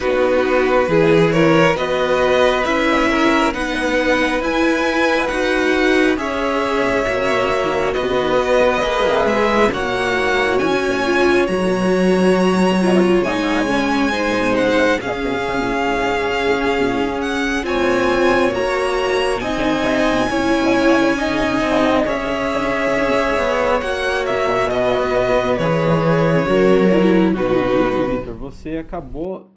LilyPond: <<
  \new Staff \with { instrumentName = "violin" } { \time 4/4 \tempo 4 = 68 b'4. cis''8 dis''4 e''4 | fis''4 gis''4 fis''4 e''4~ | e''4 dis''4. e''8 fis''4 | gis''4 ais''2 gis''4~ |
gis''8 fis''8 f''2~ f''8 fis''8 | gis''4 ais''4 gis''2~ | gis''4 e''2 fis''8 e''8 | dis''4 cis''2 b'4 | }
  \new Staff \with { instrumentName = "violin" } { \time 4/4 fis'4 gis'8 ais'8 b'4. ais'8 | b'2. cis''4~ | cis''4 b'2 cis''4~ | cis''1 |
c''4 gis'2. | cis''2 dis''4 cis''4 | dis''4 cis''2. | b'2 ais'4 fis'4 | }
  \new Staff \with { instrumentName = "viola" } { \time 4/4 dis'4 e'4 fis'4 e'4 | dis'4 e'4 fis'4 gis'4 | fis'2 gis'4 fis'4~ | fis'8 f'8 fis'4. f'8 dis'8 cis'8 |
dis'4 cis'2. | f'4 fis'4 dis'4 e'4 | dis'4 gis'2 fis'4~ | fis'4 gis'4 fis'8 e'8 dis'4 | }
  \new Staff \with { instrumentName = "cello" } { \time 4/4 b4 e4 b4 cis'4 | b4 e'4 dis'4 cis'4 | ais4 b4 ais8 gis8 ais4 | cis'4 fis2 gis4~ |
gis4 cis'2. | c'4 ais4 c'4 cis'4~ | cis'8 c'8 cis'4. b8 ais4 | b4 e4 fis4 b,4 | }
>>